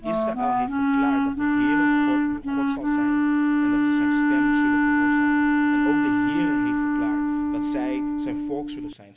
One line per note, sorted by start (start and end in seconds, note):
0.00 0.34 A3
0.34 0.67 B3
0.67 1.35 C#4
1.35 2.39 D4
2.43 2.78 C#4
2.79 8.93 D4